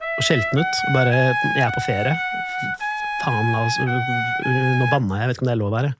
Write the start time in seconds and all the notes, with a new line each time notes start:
0.00 E5
0.56 F#5
1.11 G#5
1.66 F#5
2.79 G#5
3.86 F#5
4.42 G#5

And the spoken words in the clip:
Og skjelte han ut. og Bare Jeg er på ferie. Faen, la oss Nå banna jeg, jeg vet ikke om det er lov å være.